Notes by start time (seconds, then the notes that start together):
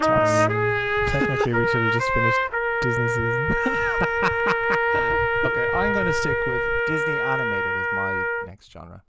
0.00 D#4
0.48 G#4
1.52 A#4
1.99 C5
2.52 A#4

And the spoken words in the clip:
toss. Oh, yeah. Technically, we should have just finished Disney season. Okay, I'm going to stick with Disney animated as my next genre.